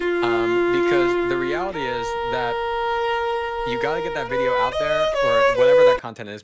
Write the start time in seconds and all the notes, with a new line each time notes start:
0.00 F4
1.73 A#4
4.29 B4
4.72 D#5
5.14 C#5
5.55 B4